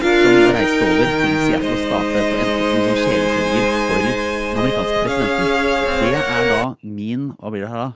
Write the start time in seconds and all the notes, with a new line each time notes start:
0.00 D4 F4 A#4 F5
0.54 D#4 G5
1.06 D#3
1.60 G#3 C5 D#5
2.95 G#5
4.54 G#4 D#5
5.05 C#4 C#5 F5
5.85 C4
6.11 A#3 A#4 F#5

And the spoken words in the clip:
Som reiste over til Seattle og starta dette og endte opp som en sånn sjelesørger for den amerikanske presidenten. Det er da min Hva blir det her da?